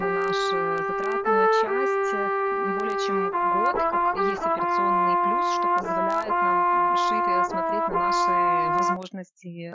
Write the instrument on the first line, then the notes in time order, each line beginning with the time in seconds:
trombone
0.00 G4
1.24 A4
1.66 G4
3.32 F4
3.76 E4
3.92 F4
4.16 G4
4.40 E4
4.58 F4
5.84 E4
6.28 F4
7.50 E4
7.93 F4